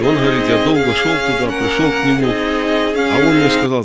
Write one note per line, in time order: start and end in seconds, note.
0.00 0.76 C4
0.00 0.75 D#4
0.00 1.46 G#4
0.00 0.74 D#5
0.74 2.21 C#4
0.74 1.47 C#4
0.74 1.47 F5
1.47 2.20 A#3
1.47 2.17 A#4
1.47 2.21 F#5
2.17 2.94 C4
2.17 2.94 D#4
2.17 3.64 G#4
2.23 2.94 D#5
2.94 3.30 C#4
2.94 3.32 C#4
2.94 3.66 F5
3.30 3.66 C4
3.30 3.66 D#4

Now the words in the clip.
он говорит, я долго шел туда, пришел к нему, а он мне сказал,